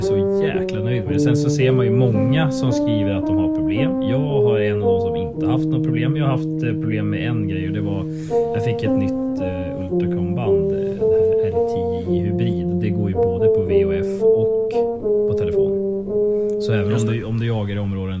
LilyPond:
\new Staff \with { instrumentName = "tuba" } { \time 4/4 \tempo 4 = 112 g4 fis4 d4 g4 | c'4 d'4 dis'4 c'4 | gis4 ais4 dis2~ | dis2.~ dis8 ais8~ |
ais8 c'4 cis'4 f4 g8~ | g8 a4 ais4 f4.~ | f8 ais8 a8 g4 a4 ais8 | gis4 g4 gis2 | }